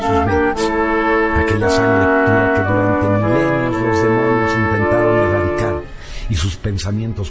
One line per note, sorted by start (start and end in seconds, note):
0.00 0.28 A3
0.00 0.26 C#4
0.00 0.25 A4
0.00 0.28 F5
0.25 0.52 A#3
0.25 0.53 D4
0.25 0.52 G4
0.25 0.56 G5
0.52 1.59 A3
0.52 1.61 E4
0.52 1.59 A4
0.52 1.61 C#5
1.59 2.65 A#3
1.59 2.67 C#4
1.59 3.18 F#4
1.59 2.64 E5
2.64 3.18 B3
2.64 3.19 D4
2.64 3.70 D5
3.19 3.74 E3
3.19 4.78 E4
3.19 3.71 G#4
3.71 4.75 A3
3.71 5.83 A4
3.71 4.77 C#5
4.75 5.82 D3
4.75 5.84 F4
4.75 5.83 D5